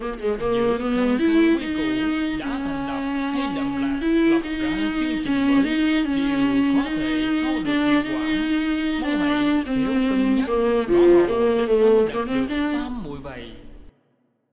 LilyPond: \new Staff \with { instrumentName = "viola" } { \time 4/4 \tempo 4 = 149 ais8 gis8 ais4 b4 e'4 | dis'2 cis'2~ | cis'2 e'4 dis'4~ | dis'4 cis'4 dis'4 cis'4~ |
cis'4 dis'2 d'4 | dis'2~ dis'8 d'4. | c'2 ais4 f4 | ais4 a4 ais8 c'8 d'4 | }